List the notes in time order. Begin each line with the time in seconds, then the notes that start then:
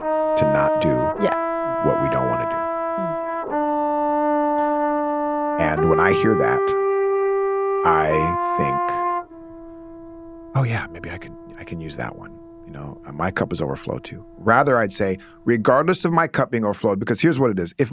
0.00 D#4
1.16 E4
3.50 D4
5.75 G4
8.09 F4
9.23 E4